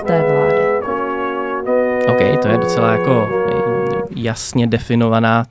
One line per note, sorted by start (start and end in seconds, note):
0.00 0.81 G#3
0.00 0.83 B3
0.00 0.83 G#4
0.00 0.81 E5
0.81 1.66 A#3
0.81 1.63 C#4
0.81 2.45 F#4
0.81 1.62 C#5
1.63 3.26 B3
1.63 2.45 B3
1.63 2.46 D#5
2.45 3.26 F3
2.45 3.26 G#4
2.45 4.08 C#5
3.26 4.08 F#3
3.26 4.10 A#3
3.26 4.07 F#4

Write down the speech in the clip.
té vlády. OK, to je docela jako jasně definovaná